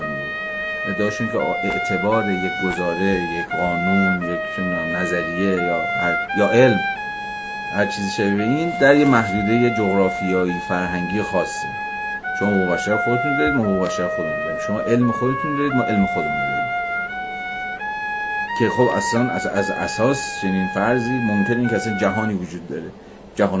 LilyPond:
\new Staff \with { instrumentName = "trumpet" } { \time 4/4 \tempo 4 = 86 dis''2 f''4 fis''4 | gis''4 f''4 dis''2 | f''4 g''4 gis''2 | f''2. gis''4~ |
gis''4. fis''4 f''4 dis''8~ | dis''4. cis''4 f''4.~ | f''8 fis''4 gis''4 ais''4 fis''8 | gis''2. fis''4 | }